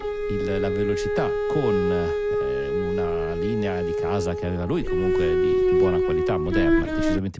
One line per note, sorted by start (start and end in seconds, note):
0.00 4.80 G#4
4.86 6.51 F#4
6.51 6.84 E4
6.86 7.18 D#4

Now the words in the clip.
il, la velocità con eh, una linea di casa che aveva lui, comunque di, di, buona qualità, moderna, decisamente